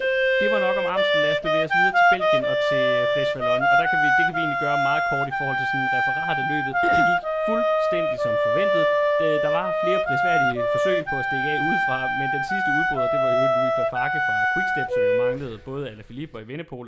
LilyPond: \new Staff \with { instrumentName = "clarinet" } { \time 4/4 \tempo 4 = 125 c''2 d''4 dis''8 g''8 | f''8 dis''8 d''2 dis''8 f''8 | fis''4 f''2 g''4~ | g''2 f''4 dis''4~ |
dis''4 d''2. | dis''4 f''4 d''4 g''4~ | g''2 fis''4 e''4~ | e''4 fis''2 b'4 | }